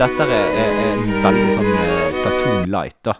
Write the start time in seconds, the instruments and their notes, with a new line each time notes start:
0.00 cello B3, viola D#4, violin F#4 B4
0.26 cello A#3
0.53 cello G#3, violin G#4
1.06 cello G3, violin A#4
1.58 cello G#3, violin G#4 B4
1.86 cello A#3, violin C#5
2.10 cello B3, violin F#4 D#5